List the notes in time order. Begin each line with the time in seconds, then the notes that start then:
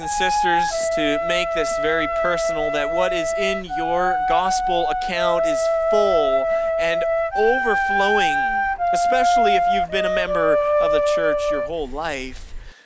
0.00 G#5
0.70 E5
3.67 F#5
5.11 E5
7.30 G5
8.77 F5
9.88 D#5
10.25 D5